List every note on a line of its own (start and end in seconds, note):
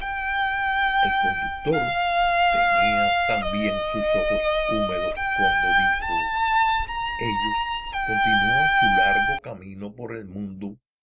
0.00 1.71 G5
1.72 3.42 F5
3.42 5.13 D#5
5.15 6.01 G5
6.01 6.87 A5
6.87 7.92 A#5
7.92 9.39 G5